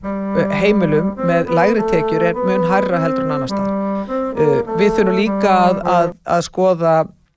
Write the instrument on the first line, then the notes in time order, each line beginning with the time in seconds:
bassoon
0.02 G3
1.16 C4
1.45 B3
1.76 A3
2.33 B3
2.90 C4
3.48 G3
4.06 C4
4.34 A#3
4.66 A3
5.25 G3
5.82 F3